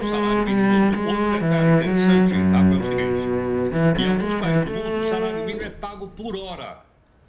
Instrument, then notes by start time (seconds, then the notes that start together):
cello
0.00 G#3
0.46 G3
0.95 G#3
1.41 E3
1.84 F#3
2.33 F#2
2.79 B2
3.72 E3
3.97 F#3
4.20 G#3
4.43 E3
4.66 A3